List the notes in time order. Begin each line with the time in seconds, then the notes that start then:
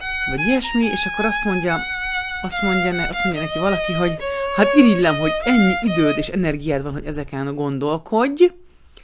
0.00 F#5
0.37 G#5
0.62 A#5
0.82 G#5
1.66 F#5
2.51 F5
2.91 F#5
3.13 F5
3.34 D#5
4.19 C#5
5.02 D#5
5.42 F5
5.86 D#5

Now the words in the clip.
vagy ilyesmi, és akkor azt mondja, azt mondja, ne, azt mondja neki valaki, hogy hát irigylem, hogy ennyi időd és energiád van, hogy ezeken gondolkodj.